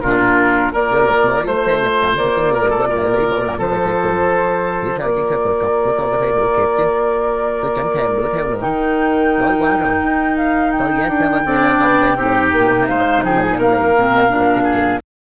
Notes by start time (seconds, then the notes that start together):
0.00 A#2 D4 F4 A#4
0.72 A#3 F4 A#4 D5
1.44 A3 C5
2.16 A#3 D5
2.53 A#4
2.69 A4
2.87 A#2 A#4
3.58 F3 A4 C5
4.99 A#3 A#4 D5
8.59 D#3 D#4 G5
10.02 D#4
10.37 F5
10.71 G5
11.08 D4
11.45 C4 D4 D5
11.80 B3
12.15 C4 D#4 G4
12.52 A#3
12.86 G#3 C5 F5
13.22 F3 G#4 G5
13.42 G#5
13.57 A#3 A#4 F5
13.96 C4
14.28 A#2 D4
14.63 G#4